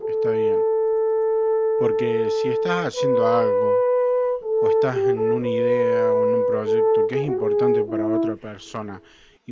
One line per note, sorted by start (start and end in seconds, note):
0.00 2.93 A4
2.93 4.41 B4
4.42 4.91 A4
4.92 5.16 G4
5.16 5.41 A4
5.42 6.63 B4
6.63 7.11 A4
7.11 7.24 G#4
7.27 7.37 F#4
7.37 7.86 G#4
7.88 8.37 E4